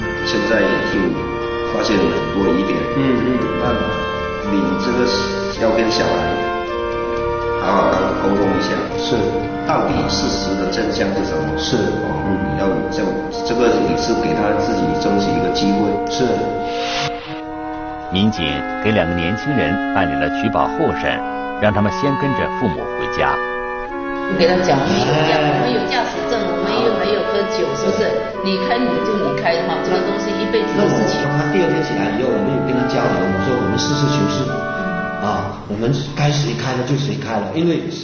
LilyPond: <<
  \new Staff \with { instrumentName = "flute" } { \time 4/4 \tempo 4 = 54 c''4 d''2.~ | d''4 f''4 d''4 dis''4 | f''2 g''2 | f''2.~ f''8 fis''8~ |
fis''4. f''4 fis''4 a''8~ | a''8 gis''2 fis''4 e''8~ | e''4. d''4 e''4 fis''8~ | fis''4 e''4 d''2 | }
  \new Staff \with { instrumentName = "oboe" } { \time 4/4 a'4 ais'2 c''4 | ais'4 c''4. ais'4 a'8 | ais'1~ | ais'1~ |
ais'8 gis'2 a'8 b'8 cis''8~ | cis''8 d''4 cis''8 b'8 a'8 b'8 cis''8~ | cis''4. b'4 a'4.~ | a'4. g'4 e'8 fis'4 | }
  \new Staff \with { instrumentName = "clarinet" } { \time 4/4 f'2. a'4~ | a'8 g'8 f'2 dis'4 | d'2 dis'2 | d'2.~ d'8 dis'8~ |
dis'4. cis'2 fis'8~ | fis'4. f'4 fis'4 gis'8~ | gis'8 a'4 fis'8 g'8 fis'8 e'4 | d'4 cis'4 d'4 a4 | }
  \new Staff \with { instrumentName = "bassoon" } { \time 4/4 f4 ais2 fis4 | g4 a4 ais4 c'4 | ais8 gis8 g8 f8 dis8 f8 g8 dis8 | ais2.~ ais8 dis'8~ |
dis'8 c'4 cis'4 a8 gis8 fis8~ | fis8 b4 cis'4 d'4 cis'8~ | cis'8 a4 b4 cis'4 d'8~ | d'4 a4 d2 | }
>>